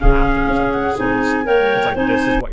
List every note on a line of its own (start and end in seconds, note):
0.00 0.47 C#3
0.00 0.95 C#4
0.00 1.46 G#4
0.00 0.72 F5
0.47 0.96 C#4
0.72 0.96 F#5
0.97 1.46 C4
0.97 1.44 D#4
0.97 1.47 G#5
1.44 1.95 A#3
1.44 1.92 A#4
1.44 1.95 C#5
1.44 1.96 G5
1.95 2.41 C4
1.95 2.41 D#4
1.95 2.41 C5
1.95 2.41 G#5